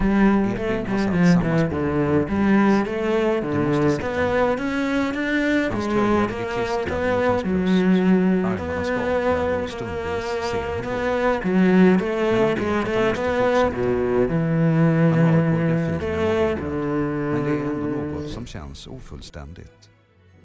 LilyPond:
\new Staff \with { instrumentName = "cello" } { \time 4/4 \tempo 4 = 105 g4 a8 g8 f8 e8 d4 | g4 a4 d4 b4 | cis'4 d'4 gis4 ais4 | b4 fis2 b4~ |
b4 ais2 b4 | fis4 a4 gis8 a8 b4 | b,4 e2. | a4 d2. | }